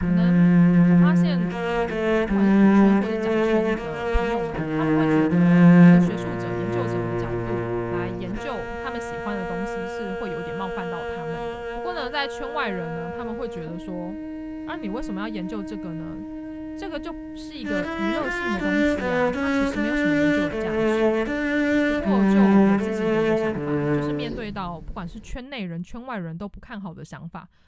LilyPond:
\new Staff \with { instrumentName = "cello" } { \time 4/4 \tempo 4 = 79 f2 ais8 a8 g4 | a4 ais4 dis4 f4 | ais,2. ais4~ | ais1~ |
ais2 dis'2~ | dis'2.~ dis'16 d'16 e'8 | f'8 d'8 b8 cis'8 d'4 a4 | d'4 g4 a4 d4 | }